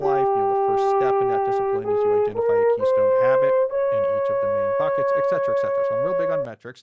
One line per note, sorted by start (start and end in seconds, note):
0.00 1.83 G4
1.83 2.30 G#4
2.34 2.79 A#4
2.79 3.69 C5
3.69 6.45 C#5